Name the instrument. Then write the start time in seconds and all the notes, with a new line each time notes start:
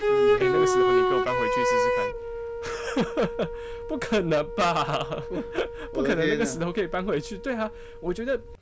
violin
0.00 G#4
0.41 F#4
1.27 B4
2.12 A#4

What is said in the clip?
嗯，哎，那个时候你给我搬回去试试看。不可能吧？不可能，那个石头可以搬回去。对啊，我觉得